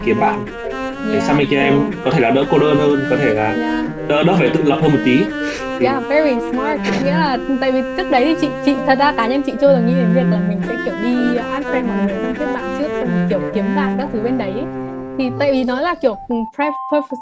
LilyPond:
\new Staff \with { instrumentName = "cello" } { \time 4/4 \tempo 4 = 124 gis4 ais8 c'8 cis'4 gis4 | ais4 c'4 d'4 dis'4 | dis2 dis'4 d'8 c'8 | ais4. a8 g8 f8 c'4~ |
c'1 | f2 f'8 e'8 d'8 c'8 | b8 g8 a8 b8 c'8 a8 f8 d8 | g4 c2. | }